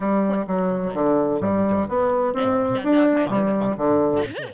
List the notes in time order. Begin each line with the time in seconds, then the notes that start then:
0.00 G3
0.47 F#3
0.94 D3
1.40 G3
1.88 B3
2.33 C4
2.83 D4
3.29 G3
3.77 D3